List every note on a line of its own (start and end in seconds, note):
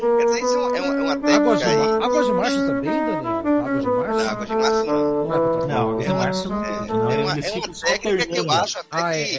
0.00 0.39 A#3
0.39 0.78 B3
0.78 1.18 C#4
1.22 1.62 D4
1.63 2.02 A3
2.02 2.42 B3
2.42 2.82 C#4
2.85 3.23 D#4
3.23 3.43 E4
3.43 3.63 D4
3.64 3.83 C#4
3.83 4.03 B3
4.07 4.25 A3
4.25 4.45 G#3
4.48 4.85 A3
4.85 5.25 D3
5.28 5.68 E3
5.68 6.05 A2
6.05 6.45 F#3
6.48 6.87 G#3
6.87 7.28 A3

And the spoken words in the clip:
Quer dizer, isso é uma, é uma técnica. Águas de, aí... Águas de Março também, Daniel? Águas de Março? Não, Águas de Março não. Não é contra Não, Águas é de Março eu não vejo, não. É uma, é uma técnica que eu acho até ah, que.